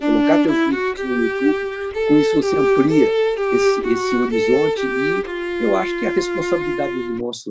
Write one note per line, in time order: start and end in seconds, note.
0.00 0.48 D4
0.48 0.71 E4
0.71 0.95 F#4
0.95 1.91 G4
1.94 2.42 A4
2.42 2.89 G4
2.89 3.36 A4
3.36 3.83 G4
3.83 4.30 F#4
4.30 4.76 A4
4.76 5.24 G4
5.26 7.18 F4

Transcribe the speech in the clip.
colocar seus vídeos no YouTube, com isso você amplia esse, esse horizonte e eu acho que a responsabilidade do nosso